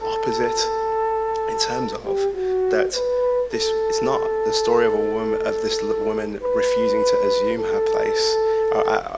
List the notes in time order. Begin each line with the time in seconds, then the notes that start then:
0.00 A4
2.04 G4
2.33 F#4
2.93 B4
3.50 A4
6.40 B4
7.56 A4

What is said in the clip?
opposite in terms of that this it's not the story of a woman of this woman refusing to assume her place uh, uh,